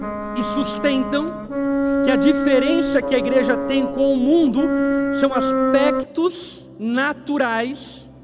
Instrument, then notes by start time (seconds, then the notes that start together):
bassoon
0.00 G#3
1.48 C#4
2.99 C#3
4.55 C#4
5.29 C4